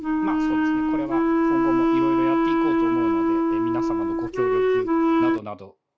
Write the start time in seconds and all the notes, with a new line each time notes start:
0.00 D#4
1.07 E4
4.32 F#4
4.84 E4